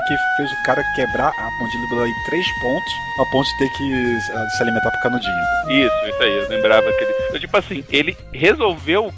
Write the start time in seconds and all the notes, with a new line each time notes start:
0.00 F#5
0.42 G#5
1.30 A#5
3.90 G#5
4.34 F#5
5.23 F5
5.63 D#5
6.07 C#5
6.49 C5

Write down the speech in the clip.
que fez o cara quebrar a mandíbula em três pontos, a ponto de ter que ah, se alimentar por canudinho. Isso, isso aí, eu lembrava que ele. Então, tipo assim, ele resolveu